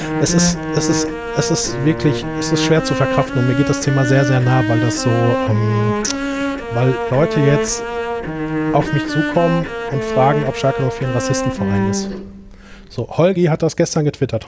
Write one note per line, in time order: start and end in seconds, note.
0.00 0.28 D#3
0.28 0.54 F3
0.54 1.08 D#3
1.08 1.63 A#3
1.67 2.21 A#2
2.21 2.75 D#3
2.75 3.28 C4
3.28 3.83 C#4
3.85 4.40 D4
4.43 4.96 D#4
4.96 5.50 C4
5.50 6.06 G#3
6.06 6.59 C#4
6.59 7.14 A#3
7.15 7.68 A3
7.68 8.23 A#3
8.25 8.80 D#3
8.85 9.08 D#4
9.08 9.35 D4
9.35 9.63 C4
9.66 9.92 A#3
9.92 10.46 A3
10.46 11.01 A#3
11.02 11.55 C4
11.55 12.11 G3